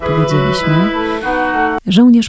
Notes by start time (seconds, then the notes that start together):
0.00 E3 G#4 B4 E5
0.28 F#3 F#4
0.59 G#3 E4
0.92 A3
1.20 B3 D#4 F#4 F#5
1.52 A3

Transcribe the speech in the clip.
powiedzieliśmy, żołnierz